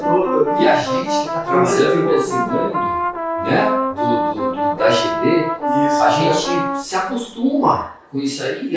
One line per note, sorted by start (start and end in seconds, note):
0.00 0.21 D4
0.24 0.44 C4
0.44 0.84 D4
0.84 1.04 C4
1.04 1.25 D4
1.25 1.46 E4
1.46 1.66 F4
1.66 2.28 G4
2.29 2.48 F4
2.48 2.69 E4
2.73 3.14 F4
3.14 3.55 E4
3.56 3.95 C4
3.95 4.36 D4
4.37 4.55 C4
4.55 4.75 D4
4.79 5.60 E4
5.60 6.43 D4
6.45 6.86 C#4